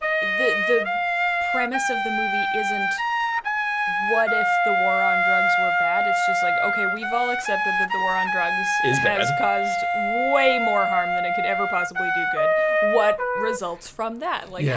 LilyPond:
\new Staff \with { instrumentName = "trumpet" } { \time 4/4 \tempo 4 = 141 dis''2 f''2 | g''2. ais''4 | gis''2 f''2~ | f''1~ |
f''8 fis''4 gis''4 ais''4 gis''8~ | gis''4. f''2~ f''8~ | f''1 | fis''4 dis''2 b'4 | }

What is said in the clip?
the the premise of the movie isn't what if the war on drugs were bad? It's just like, okay, we've all accepted that the war on drugs Is has bad. caused way more harm than it could ever possibly do good. What results from that? Like, Yeah.